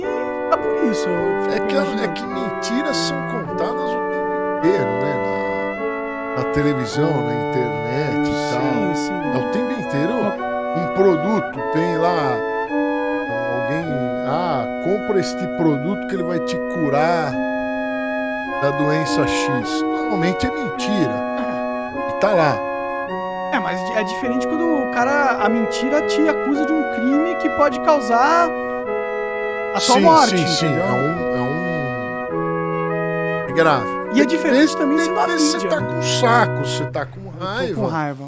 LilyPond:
<<
  \new Staff \with { instrumentName = "trumpet" } { \time 4/4 \tempo 4 = 52 b'2 cis''4 d''4 | e''2 fis''2 | gis''4 fis''4 a''4 gis''4 | fis''2 dis''4 gis''4~ |
gis''4 fis''4 gis''2 | ais''4 dis''4 e''4 fis''8 e''8 | dis''4 e''4 fis''8 e''8 dis''4 | cis''8 dis''8 cis''8 b'8 cis''4 b'4 | }
  \new Staff \with { instrumentName = "horn" } { \time 4/4 fis'4 g'2 a'4 | b'4 a'2. | b'8 cis''8 d''4 a'4 b'8 cis''8 | dis''2 b'4 dis''4 |
cis''8 b'8 ais'4 dis''4 cis''4~ | cis''4 b'2 cis''4 | b'2 cis''4 b'4~ | b'2 ais'4 fis'4 | }
  \new Staff \with { instrumentName = "trombone" } { \time 4/4 d'2 e'4 d'4~ | d'4 cis'4 d'2~ | d'8 e'8 fis'4 e'4 d'8 e'8 | fis'1 |
f'4 fis'2 f'4 | fis'2 gis'4 fis'4~ | fis'4 gis'4 fis'2 | gis'4 cis'8 dis'8 e'4 dis'4 | }
  \new Staff \with { instrumentName = "tuba" } { \time 4/4 b8 a8 g4 fis8 e8 fis4 | g4 a4 d4 d'4 | b2 cis'4 d'8 cis'8 | b2. c'4 |
cis'8 d'8 dis'8 cis'8 b4 cis'4 | fis4 b4 ais8 gis8 ais4 | b4 gis4 ais4 b4 | e4 fis2 b,4 | }
>>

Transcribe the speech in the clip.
e ficar por isso. Eu É que, imaginando. é que mentiras são contadas o tempo inteiro, né? Na, na televisão, na internet e tal. Sim, sim. É o tempo inteiro. Um produto tem lá. um- Alguém. Ah, compra este produto que ele vai te curar da doença X. Normalmente é mentira. É. E tá lá. É, mas é diferente quando o cara, a mentira te acusa de um crime que pode causar a tua sim, morte, sim, sim. entendeu? É um. É um. É grave. E é Tem que diferente ver- também se mídia, você tá né? com saco, se você tá com Eu raiva. tô com raiva,